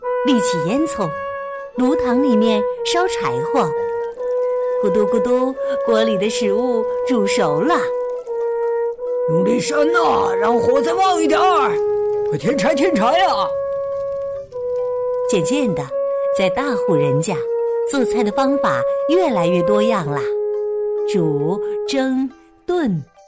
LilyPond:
\new Staff \with { instrumentName = "horn" } { \time 4/4 \tempo 4 = 87 b'4 cis''4. b'4. | ais'2 b'2 | cis''4 b'2. | ais'4 b'4 ais'2 |
gis'2 cis''2~ | cis''4 b'2 cis''4 | b'4 ais'4 gis'8 cis''4. | c''4 gis'2. | }